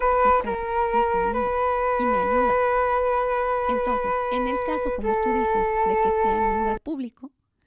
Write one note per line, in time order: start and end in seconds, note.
0.00 0.42 B4
0.45 1.33 A#4
1.33 4.99 B4
5.02 6.77 A4